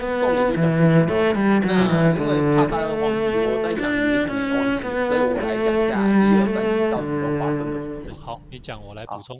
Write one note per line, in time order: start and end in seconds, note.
0.00 0.54 B3
0.55 1.08 E3
1.08 1.35 A3
1.35 1.61 G3
1.63 1.89 F#3
1.89 2.16 E3
2.17 2.69 D3
2.69 3.76 A3
3.79 4.27 D4
4.27 4.81 C#4
4.82 5.35 B3
5.41 5.93 A3
5.93 6.46 G3
6.46 6.95 A3
6.95 8.03 D3